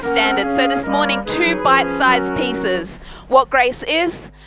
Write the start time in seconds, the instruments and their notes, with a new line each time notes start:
0.00 bassoon A#3, clarinet C#4, trumpet A#4, flute F#5
0.21 bassoon C4
0.42 bassoon C#4, trumpet G#4, flute F5
0.82 bassoon G3, clarinet A#3, trumpet A#4, flute D#5
1.01 flute C#5
1.23 bassoon G#3, clarinet D#4, trumpet G#4, flute B4
1.44 bassoon F#3
1.62 bassoon F3, clarinet C#4
2.04 bassoon F#3, trumpet F#4, flute A#4